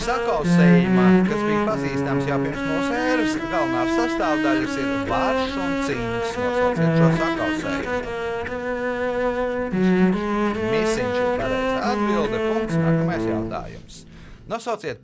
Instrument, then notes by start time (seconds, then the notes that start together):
cello
0.00 A#3
0.43 F3
0.83 F#3
1.27 G#3
1.69 C#3
2.54 C#4
2.95 D#4
3.38 E4
4.21 D#4
4.64 C#4
5.09 C4
5.49 C#4
5.93 A#3
6.34 B3
6.75 E3
7.16 E4
7.37 D#4
7.62 C#4
7.84 B3
8.03 A#3
8.47 B3
9.71 F#3
10.13 G#3
10.55 A3
10.97 B3
11.41 C4
11.82 G#3
12.26 A3
12.69 E3
13.10 A2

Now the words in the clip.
sakausējuma, kas bija pazīstams jau pirms mūsu ēras, galvenās sastāvdaļas ir vārš un cinks. Nosauciet šo sakausējumu. Misiņš. Misiņš ir pareizā atbilde. Punkts. Nākamais jautājums. Nosauciet